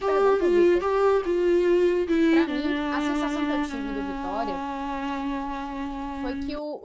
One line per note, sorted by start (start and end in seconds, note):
0.01 0.39 G4
0.39 0.80 F4
0.80 1.21 G4
1.25 2.07 F4
2.08 2.47 E4
2.47 3.69 D4
3.69 6.56 C#4